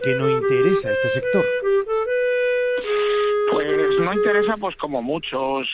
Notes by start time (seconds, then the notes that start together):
0.00 B4
0.20 A4
0.41 G4
0.82 C5
1.22 B4
1.62 G4
1.86 A4
2.06 B4
2.84 G#4
3.66 G4
4.10 G#4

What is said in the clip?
qué no interesa este sector? Pues no interesa, pues como muchos,